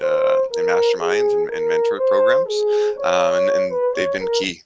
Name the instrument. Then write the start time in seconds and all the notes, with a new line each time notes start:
horn
0.00 C5
0.50 A#4
0.98 G#4
1.49 A#4
1.96 C5
2.45 G#4
2.96 C#5
3.70 B4
3.93 C#5
4.20 A#4